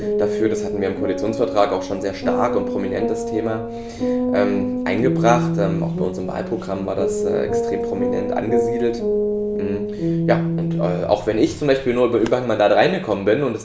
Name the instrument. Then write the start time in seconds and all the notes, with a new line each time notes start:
tuba
0.00 G#3
0.96 C#4
2.22 B3
2.97 A#3
3.99 B3
4.98 E3
5.94 F#3
6.97 G#3
7.47 A#3
7.96 B3
8.49 A#3
8.98 G#3
9.98 E3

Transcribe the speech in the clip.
dafür. Das hatten wir im Koalitionsvertrag auch schon sehr stark und prominent das Thema ähm, eingebracht. Ähm, auch bei uns im Wahlprogramm war das äh, extrem prominent angesiedelt. Mhm. Ja, und äh, auch wenn ich zum Beispiel nur über Überhangmandat reingekommen bin und es